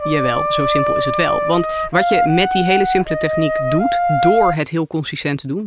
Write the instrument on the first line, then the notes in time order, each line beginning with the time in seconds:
flute
0.00 D5
1.50 D#5
1.92 F5
2.26 F#5
3.06 D#5
3.78 F5